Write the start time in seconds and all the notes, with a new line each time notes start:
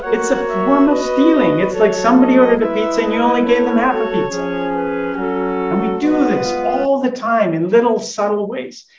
0.00 A#3 F#4 C#5 F#5
0.47 E5
0.85 B3 B4 D#5
1.71 F#3 A4 C#5
2.17 D#5
2.58 G#3 E4 B4 E5
3.03 D#5
3.42 A3 C#5
3.89 F#4 A4
4.29 F3 C#4 G#4
4.73 B4
5.15 F#3 F#4 A4
6.01 G#3 B3 B4
6.43 F4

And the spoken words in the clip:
It's a form of stealing. It's like somebody ordered a pizza and you only gave them half a pizza. And we do this all the time in little subtle ways.